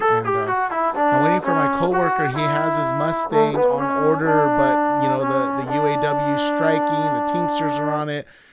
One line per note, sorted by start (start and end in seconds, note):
0.00 0.23 A4
0.24 0.47 G4
0.47 0.70 F#4
0.70 0.94 E4
0.95 1.42 D4
1.43 1.90 C#4
1.92 2.35 F#4
2.35 3.29 E4
3.29 3.53 A3
3.55 3.77 B3
3.77 4.24 C#4
4.25 5.19 D4
5.19 5.66 C#4
5.67 8.01 D4